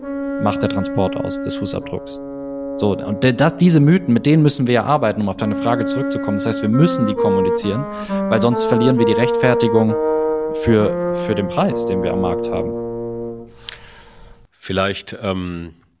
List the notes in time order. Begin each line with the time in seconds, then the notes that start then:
0.00 C#4
1.78 C#3
5.36 C#4
6.71 C4
7.15 A#3
7.61 G#3
8.07 G3
8.49 A3
8.96 A#3
9.86 D#3
10.78 F3
11.66 A#2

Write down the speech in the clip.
macht der Transport aus des Fußabdrucks. So, und das, diese Mythen, mit denen müssen wir ja arbeiten, um auf deine Frage zurückzukommen. Das heißt, wir müssen die kommunizieren, weil sonst verlieren wir die Rechtfertigung für, für den Preis, den wir am Markt haben. Vielleicht ähm,